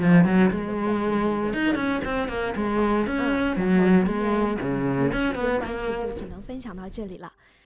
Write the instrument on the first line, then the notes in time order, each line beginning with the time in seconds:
cello
0.00 F3
0.24 F#3
0.50 G#3
1.53 D#4
1.75 C#4
2.04 C4
2.28 A#3
2.55 G#3
3.06 C#4
3.56 F#3
4.06 G#3
4.61 C#3
5.12 C#4
5.34 B3
5.64 A#3